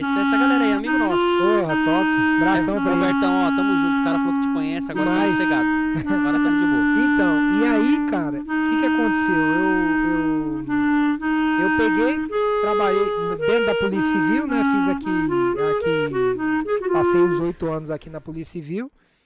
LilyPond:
\new Staff \with { instrumentName = "clarinet" } { \time 4/4 \tempo 4 = 110 cis'4. dis'8 f'4 dis'4~ | dis'4 cis'2.~ | cis'4 dis'2 d'4~ | d'2.~ d'8 dis'8~ |
dis'2.~ dis'8 d'8~ | d'8 dis'2 gis'4.~ | gis'8 ais'4 dis'4 cis'4 dis'8 | f'8 gis'8 ais'8 fis'8 dis'8 gis'16 fis'16 f'4 | }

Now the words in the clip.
Esse, essa galera aí, amigo nosso. Porra, top. Abração É, pra ele. Robertão, ó, tamo junto. O cara falou que te conhece, agora Demais. tamo sossegado. Agora tamo de boa. Então, e aí, cara, o que que aconteceu? Eu, eu, eu peguei, trabalhei dentro da Polícia Civil, né? Fiz aqui, aqui, passei os oito anos aqui na Polícia Civil